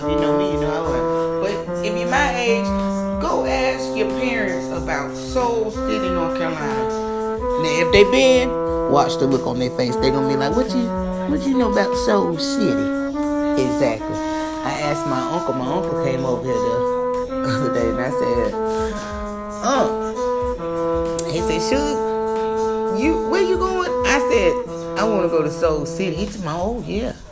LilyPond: \new Staff \with { instrumentName = "bassoon" } { \time 4/4 \tempo 4 = 73 d4 e4 f4 g4 | c2. c'4 | a4 b4 e2 | a4 fis4 b4 cis'4 |
d'4 dis'4 e'4 e4 | b4 c'4 b8 a8 gis4 | a8 b8 e4 a2~ | a4 b4 e2 | }